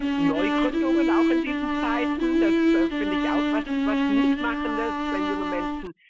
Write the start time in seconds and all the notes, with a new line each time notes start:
0.00 C#4
0.34 D4
0.73 E4
1.46 D4
2.20 E4
2.90 D4
3.66 C#4
4.36 D4